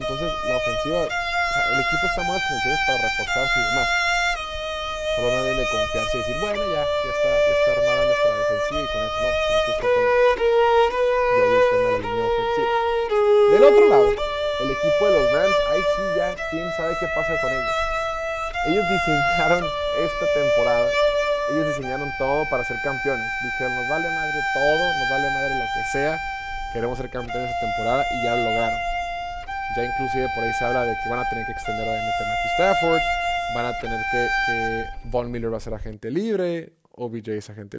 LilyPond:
\new Staff \with { instrumentName = "violin" } { \time 4/4 \tempo 4 = 55 dis''4 f''4 g''4 f''4 | dis''2 d''2 | dis''4 b'8 ais'8 b'4 ais'4 | gis'4 d''2 e''4~ |
e''4 f''4 d''2 | g''1~ | g''4 f''2 g''4~ | g''4 f''2 g''4 | }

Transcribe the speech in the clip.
Entonces, la ofensiva, o sea, el equipo está en buenas condiciones para reforzarse y demás. Solo no deben de confiarse y decir, bueno, ya, ya está, ya está armada nuestra defensiva y con eso no, tiene que buscar talento. Y obvio el tema de la línea ofensiva. Del otro lado, el equipo de los Rams, ahí sí ya, quién sabe qué pasa con ellos. Ellos diseñaron esta temporada ellos diseñaron todo para ser campeones. Dijeron, nos vale madre todo, nos vale madre lo que sea. Queremos ser campeones esta temporada y ya lo lograron. Ya inclusive por ahí se habla de que van a tener que extender obviamente a Matthew Stafford, van a tener que, que Von Miller va a ser agente libre, OBJ es agente